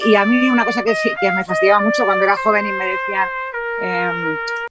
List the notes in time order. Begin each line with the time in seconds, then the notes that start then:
0.00 D5
0.86 D#5
1.16 F5
1.48 D#5
1.77 D5
2.36 C5
3.52 A#4